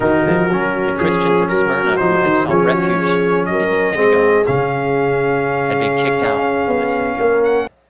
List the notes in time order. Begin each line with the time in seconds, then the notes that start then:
0.00 D#3 D#4 F#4 A#4
0.27 F3
0.48 F#3 C#4
0.96 F3 G#4
1.48 F#3 F#4 A#4
1.97 F3 D#4 C5
2.22 D#3
2.47 F3 C#4 G#4 C#5
2.71 F#4
2.97 G#4
3.45 F#3 A#4 D#5
3.94 G#3 C4 G#4
4.46 C#3 C#4 F5
6.21 C#4
6.67 B3
7.18 A#3 A#4
7.44 F#5